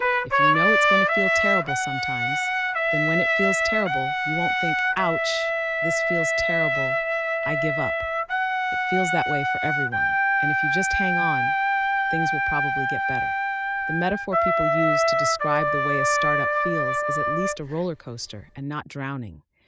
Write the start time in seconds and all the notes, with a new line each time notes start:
0.00 B4
0.30 C#5
0.54 D5
1.08 E5
1.67 F#5
2.74 E5
3.85 F#5
4.97 E5
8.28 F#5
9.91 G5
14.32 E5
15.39 D5